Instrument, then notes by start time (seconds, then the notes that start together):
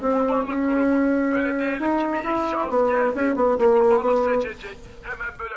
bassoon
0.00 C4
0.47 C#4
1.79 D#4
2.24 E4
2.69 B3
3.14 C#4
3.35 B3
3.58 A#3
4.00 B3